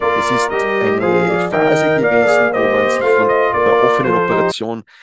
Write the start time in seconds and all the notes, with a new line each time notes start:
0.00 A#3 F4 A#4 D5
0.49 G3 G4 D#5
0.99 F3 G#4 C5 F5
1.27 D5
1.51 D#3 A#4 D#5 G5
2.01 A#3 D5 F5
2.26 G#4
2.51 G4 C5 D#5
3.01 A3 F4 F5
3.27 D#5
3.53 A#3 A#4 D5
4.03 F3 A4 C5
4.29 D#4 G4